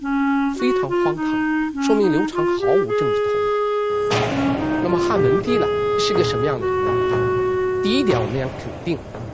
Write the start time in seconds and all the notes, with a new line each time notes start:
0.00 C#4
0.56 F#4
0.87 F4
1.14 D#4
1.71 C#4
1.99 D#4
2.32 F4
2.59 G4
2.86 G#4
4.29 C#4
4.57 D#4
4.85 F4
5.13 G4
5.44 G#4
6.58 F#4